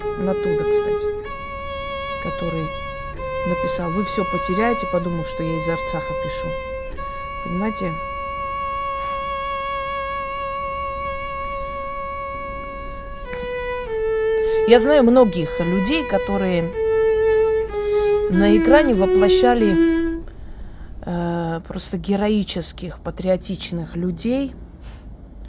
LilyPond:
\new Staff \with { instrumentName = "viola" } { \time 4/4 \tempo 4 = 95 gis'2 cis''2~ | cis''4 c''4 cis''2 | c''2. cis''4~ | cis''1~ |
cis''1~ | cis''4 b'4 a'2 | b'2~ b'8 a'4. | gis'4 e'4 fis'4 e'4 | }